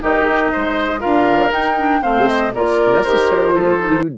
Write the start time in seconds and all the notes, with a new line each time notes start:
0.00 D#3 D#4 G4 D#5
0.52 G#3 C5
0.99 D4 F4 A#4 F5
1.49 D#4 G5
1.78 D4
2.01 A3 C4 C5 F5
2.28 D#5
2.54 A#3 F4 A#4 D5
3.03 D#3 G4 C5
3.53 F3 F4 A4
3.78 D#4